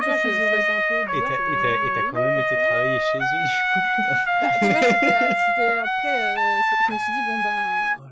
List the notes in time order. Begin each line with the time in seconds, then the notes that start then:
0.00 D#5
1.07 C#5
2.15 D#5
3.19 F#5
4.26 F5
5.84 F#5
6.36 A5
6.90 G#5